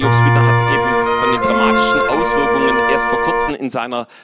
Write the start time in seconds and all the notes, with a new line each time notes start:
0.00 A#2 F4 A#4 D5
0.73 A#3
1.04 D#5
1.39 A3 C5 F5
2.11 A#3 A#4 D5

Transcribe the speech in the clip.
Jobs Bittner hat eben von den dramatischen Auswirkungen erst vor kurzem in seiner